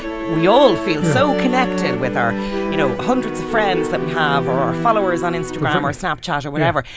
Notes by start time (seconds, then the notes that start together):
0.00 A3 E4 A4 C#5
0.99 F#3 D4 D5
1.49 C#5
2.00 G3 B4
2.50 E4 G4
2.97 D#3 B3 F#4
3.47 A4
3.95 E3 G4
4.45 E4
4.93 B2 F#4
5.46 D#4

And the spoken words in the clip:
we all feel so connected with our, you know, hundreds of friends that we have, or our followers on Instagram or Snapchat or whatever.